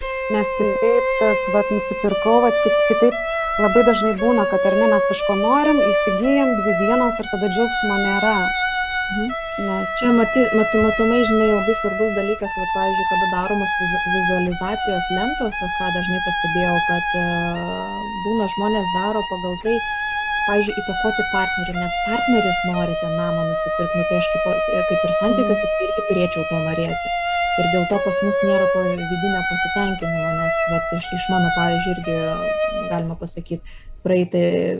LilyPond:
\new Staff \with { instrumentName = "violin" } { \time 4/4 \tempo 4 = 58 c''2 d''4 e''4 | cis''4 d''4 e''4 fis''4~ | fis''4 e''2. | a''4 gis''4 fis''4 gis''4~ |
gis''4 ais''2 gis''4 | fis''4 f''4 dis''2~ | dis''2 f''4 cis''4 | fis''4 e''4 fis''4 dis''4 | }